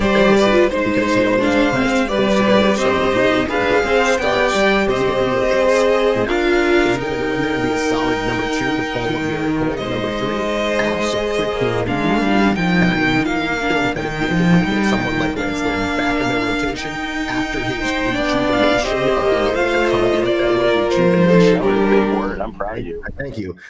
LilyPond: <<
  \new Staff \with { instrumentName = "violin" } { \time 4/4 \tempo 4 = 86 d''4 c''2 d''4 | dis''4 f''4 g''4 dis''4~ | dis''4 f''4 g''2~ | g''2 dis''2~ |
dis''4 f''4 g''4 f''4 | g''2 f''2 | g''2~ g''8 f''8 dis''4 | f''8 dis''8 d''4 c''4 ais'4 | }
  \new Staff \with { instrumentName = "violin" } { \time 4/4 c''8 b'8 c''4 f''4 b'4 | c''4 b'8 c''8 d''4 c''4~ | c''4 ais'2.~ | ais'2 c''2~ |
c''4 ais'2.~ | ais'1~ | ais'4. c''8 d''4 c''4~ | c''4. ais'4 a'8 g'4 | }
  \new Staff \with { instrumentName = "viola" } { \time 4/4 g'8. f'16 dis'4 d'8 c'8 g'4~ | g'4 gis'4 g'2 | gis'4 f'4 dis'2~ | dis'1 |
gis'4 d'4 dis'4. d'8 | dis'2 d'2 | dis'2 d'4 g'4 | f'2~ f'8 dis'8 d'4 | }
  \new Staff \with { instrumentName = "cello" } { \time 4/4 g4 gis2 g4 | c'8 dis'8 d'8 c'8 b8 g8 c'4~ | c'4 d'4 dis'2~ | dis'4 dis4 gis2~ |
gis8 ais8 gis8 g8 f8 dis8 ais4 | dis8 f8 g8 dis8 ais2 | dis'2 b4 c'8 ais8 | a4 ais4 f4 g4 | }
>>